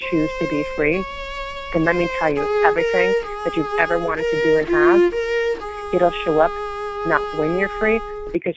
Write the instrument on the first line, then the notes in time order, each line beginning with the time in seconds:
viola
0.01 C5
0.92 C#5
1.85 C5
2.36 G#4
2.77 A#4
3.23 G#4
4.18 A#4
4.68 F4
5.12 A#4
5.60 G#4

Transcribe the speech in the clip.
choose to be free. And let me tell you, everything that you've ever wanted to do and have, it'll show up not when you're free, but because